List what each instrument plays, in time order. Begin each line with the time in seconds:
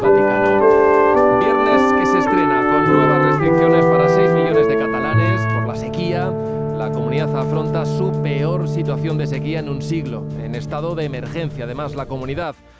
0.00 tuba G3, trombone D4, horn G4, trumpet B4
0.60 tuba A3, trumpet C5
1.13 tuba B3, trumpet D5
1.71 tuba C4
2.26 tuba D4, horn F#4, trumpet A4
2.84 tuba D3, trombone C4
3.38 tuba E3, trombone B3, horn E4, trumpet G4
4.50 tuba A3, trombone A3, trumpet C#5
5.12 tuba A2
5.65 tuba D3, horn F#4, trumpet D5